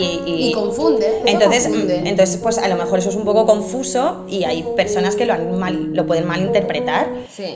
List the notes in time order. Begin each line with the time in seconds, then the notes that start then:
0.00 C#4
0.40 A#3
0.80 A3
1.21 A#3
1.61 D#3
2.00 F3
2.41 A#3
3.23 F#3
4.43 B3
4.62 A#3
4.83 G#3
5.23 A#3
5.63 D#3
6.45 A#3
6.74 B3